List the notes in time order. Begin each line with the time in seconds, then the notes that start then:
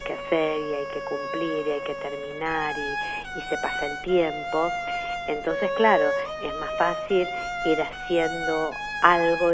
0.00 C#5
2.45 G#5
3.24 F#5
4.07 F5
5.47 C#5
6.25 D#5
7.09 F5
7.92 F#5
8.71 G#5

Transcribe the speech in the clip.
que hacer y hay que cumplir y hay que terminar y, y se pasa el tiempo. Entonces, claro, es más fácil ir haciendo algo